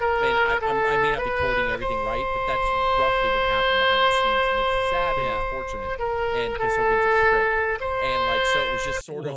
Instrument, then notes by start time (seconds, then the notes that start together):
oboe
0.00 A#4
0.61 A4
1.17 B4
1.81 C5
5.98 A#4
6.58 A4
7.80 C5